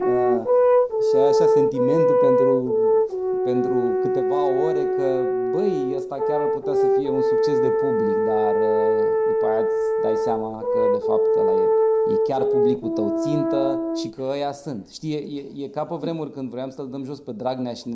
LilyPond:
\new Staff \with { instrumentName = "horn" } { \time 4/4 \tempo 4 = 136 fis'4 b'4 a'2 | b'2 a'4 fis'4~ | fis'1~ | fis'2 a'4 g'4 |
a'1~ | a'1 | b'4 a'2. | gis'4 e'2. | }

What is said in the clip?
Uh, și ai așa sentimentul pentru, pentru câteva ore că, băi, ăsta chiar ar putea să fie un succes de public, dar uh, după aia îți dai seama că de fapt ăla e e chiar publicul tău țintă și că ăia sunt. Știi, e, e ca pe vremuri când vreau să-l dăm jos pe Dragnea și ne